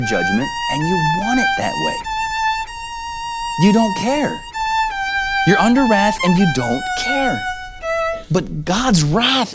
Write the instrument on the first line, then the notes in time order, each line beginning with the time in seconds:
violin
0.00 G5
0.40 A#5
0.81 A5
1.22 G5
1.60 A#5
2.04 A5
2.67 A#5
4.53 A5
4.90 G5
5.75 A5
6.18 C6
6.27 A5
6.38 G5
6.57 F#5
7.82 E5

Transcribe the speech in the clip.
judgment, and you want it that way. You don't care. You're under wrath and you don't care. But God's wrath